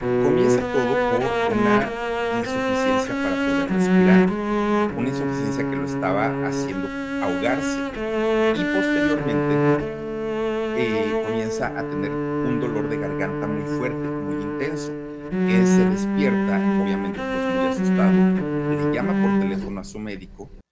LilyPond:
\new Staff \with { instrumentName = "cello" } { \time 4/4 \tempo 4 = 98 b,4 b4 ais8 gis8 ais4 | c'4 cis'4 fis4 gis4 | cis2. cis'4~ | cis'4 a4 d'4 d4 |
a2. d4~ | d1~ | d4 fis4 g2 | c'4 fis4 d4 g4 | }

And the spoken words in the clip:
comienza todo por una insuficiencia para poder respirar, una insuficiencia que lo estaba haciendo ahogarse y posteriormente eh, comienza a tener un dolor de garganta muy fuerte, muy intenso. Él se despierta, obviamente pues muy asustado, le llama por teléfono a su médico,